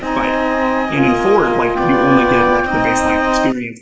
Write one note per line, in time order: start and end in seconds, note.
0.00 0.88 C4
0.00 0.88 D#4
0.00 1.77 D#5
0.00 1.74 G#5
0.88 1.76 A#3
0.88 2.66 F4
1.74 2.64 B3
1.74 2.65 D5
1.74 3.51 G5
2.64 3.52 C4
2.64 3.52 D#4
2.64 3.52 D#5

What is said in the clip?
a fight and in four like you only get like the baseline experience